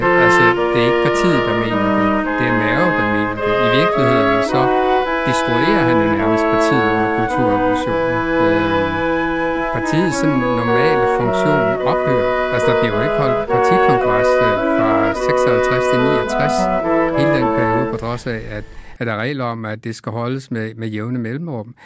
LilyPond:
<<
  \new Staff \with { instrumentName = "flute" } { \time 4/4 \tempo 4 = 107 c''4 d''2 dis''4 | c''2 dis''4 e''4 | fis''4 gis''2 e''4 | fis''2 gis''2~ |
gis''2. fis''4 | e''4 dis''2 e''4 | fis''4 dis''4 e''4 dis''4~ | dis''4 e''4. d''8 cis''4 | }
  \new Staff \with { instrumentName = "oboe" } { \time 4/4 a'4 ais'2. | gis'2 c''4 cis''4 | b'2. cis''4~ | cis''4 b'2.~ |
b'2 cis''2 | ais'4 b'2. | cis''4 b'4. ais'8 b'4~ | b'2 a'8 gis'8 a'4 | }
  \new Staff \with { instrumentName = "clarinet" } { \time 4/4 f'2. dis'4~ | dis'2 gis'2 | fis'4 e'2.~ | e'4 dis'4 e'2~ |
e'2. fis'4~ | fis'2. gis'4 | fis'2 e'4 fis'4~ | fis'4 b4 e'2 | }
  \new Staff \with { instrumentName = "bassoon" } { \time 4/4 f4 ais4 gis4 g4 | gis2. cis'4 | dis'4 e'4 e4 a4~ | a4 b4 e2~ |
e4 e'8 dis'8 cis'8 b8 ais4 | fis4 b4. ais8 gis4 | ais4 b4 cis'4 b4~ | b8 a8 gis8 fis8 e4 a4 | }
>>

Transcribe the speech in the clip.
Altså, det er ikke partiet, der mener det. Det er Mao, der mener det. I virkeligheden så destruerer han jo nærmest partiet under kulturrevolutionen. Øhm, partiets sådan normale funktion ophører. Altså, der bliver jo ikke holdt partikongres øh, fra 56 til 69 hele den periode, på trods af, at, at der er regler om, at det skal holdes med, med jævne mellemrum.